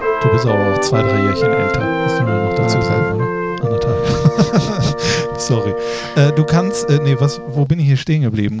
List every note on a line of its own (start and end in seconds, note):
0.00 0.45 A3
0.00 0.47 E4
0.00 0.45 A4
0.00 0.45 C5
0.45 0.90 B3
0.45 0.92 D4
0.45 1.35 G4
0.45 0.91 D5
0.92 1.34 C4
0.92 3.16 C4
0.92 1.38 E5
1.34 1.79 A3
1.34 1.81 A4
1.40 1.80 F5
1.80 2.25 E3
1.80 2.24 A#4
1.80 2.25 G5
2.24 3.61 F3
2.24 3.59 A4
2.24 3.16 F5
3.16 7.66 F4
3.16 3.63 C5
3.59 7.66 A#3
3.59 7.65 A#4
3.59 7.66 D5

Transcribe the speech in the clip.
Du bist aber auch zwei, drei Jährchen älter. Das kann man ja noch dazu Anderthalb. sagen, oder? Anderthalb. Sorry. Äh, du kannst, äh, nee, was, wo bin ich hier stehen geblieben?